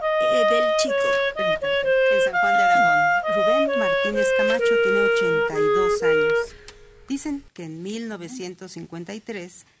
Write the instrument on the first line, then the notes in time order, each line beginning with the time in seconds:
clarinet
0.00 D#5
0.87 C#5
1.34 D#5
1.61 C#5
1.84 C5
2.32 F5
3.22 D#5
3.67 C#5
4.13 C5
4.58 A#4
5.52 G#4
5.99 A#4